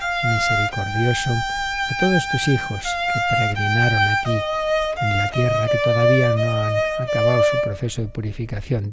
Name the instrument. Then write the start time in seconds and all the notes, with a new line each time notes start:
violin
0.00 F5
0.71 G5
2.84 F5
3.55 G5
4.25 D#5
4.96 F5
5.32 D#5
5.67 D5
6.36 D#5
7.07 D5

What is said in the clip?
misericordioso a todos tus hijos que peregrinaron aquí en la tierra, que todavía no han acabado su proceso de purificación.